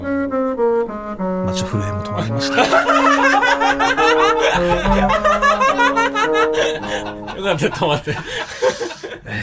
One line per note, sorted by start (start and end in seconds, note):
0.00 0.28 C#4
0.29 0.56 C4
0.56 0.84 A#3
0.87 1.16 G#3
1.18 1.70 F#3
1.70 2.26 G#3
2.27 2.81 C#3
2.81 3.38 C#4
3.41 3.96 C#3
3.96 4.52 D#3
4.53 4.81 F3
4.82 5.10 G3
5.12 5.66 G#3
5.66 6.22 C#3
6.22 6.78 D#3
6.78 7.34 G#2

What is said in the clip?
うん。まあちょっと震えも止まりました。よかった、止まって。